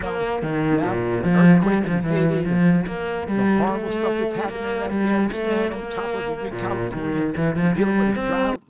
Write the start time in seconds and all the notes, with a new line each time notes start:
0.01 A#3
0.42 D#3
0.83 A#2
1.23 F3
1.62 G3
1.86 F3
2.02 E3
2.45 F3
2.86 A#3
3.27 G3
3.67 A3
4.49 A#3
4.89 G3
5.32 A3
5.72 A#3
6.51 A#2
6.93 D#3
7.36 E3
7.55 F3
7.76 G3
8.15 C4